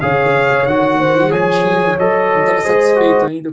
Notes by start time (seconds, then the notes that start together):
0.00 C#3 G#4 C#5 F5
0.66 D#3 F#4 F#5
0.98 C5
1.30 F3 G#4 C#5 G#5
1.98 F#3 A4 D#5
2.63 G#3 G#4 C5
2.95 F#4